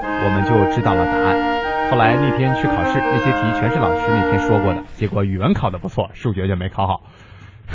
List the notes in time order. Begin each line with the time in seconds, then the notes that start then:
0.00 G#3 D#4 C5 G#5
0.38 D#3 A#4 G5
0.78 A#3 D4 F5
1.61 D#4 G5
1.99 D4 F4 G#5
2.41 D#4 G5
2.63 D4
2.80 C4 C5
3.03 A#3
3.20 G#3 F5
3.61 A#3 A#4
4.05 D4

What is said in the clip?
我们就知道了答案。后来那天去考试，那些题全是老师那天说过的，结果语文考的不错，数学就没考好。